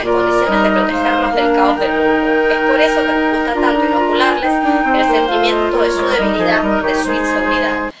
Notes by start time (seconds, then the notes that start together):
0.00 A#2 F4 A#4 D5
0.46 G3 D#4 D#5
0.89 G#3 C5 F5
1.31 A#3 D4 A#4
1.75 D#3 D#4 G5
3.08 D#4
3.53 D4 F4 A#5
3.72 D#4
3.96 F4
4.20 G#5
4.41 D#4 G5
4.63 D4
4.83 C4 C5
5.07 A#3
5.27 A3 F4 F5
5.49 D#5
5.71 A#3 A#4 C#5
5.94 G#3
6.16 G3 D#4 D#5
6.37 F3 G#4
6.62 G3 A#4
6.80 D#3 G4 C#5
7.03 G#3 G#4 C5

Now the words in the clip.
en condiciones de protegerlos del caos del mundo. Es por eso que nos gusta tanto inocularles el sentimiento de su debilidad, de su inseguridad,